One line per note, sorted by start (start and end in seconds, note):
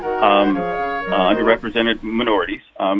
0.00 0.53 D#3
0.00 0.53 F#4
0.00 0.26 A#4
0.00 0.51 F#5
0.30 0.53 C5
0.52 0.77 F3
0.52 1.01 G#4
0.52 1.29 C#5
0.52 1.03 F5
0.77 1.03 C#3
1.01 1.30 F#3
1.01 1.26 A#4
1.01 1.57 D#5
1.29 1.56 D#3
1.29 1.57 F#4
1.29 1.42 C5
1.43 1.56 A#4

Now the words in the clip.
uh, underrepresented minorities,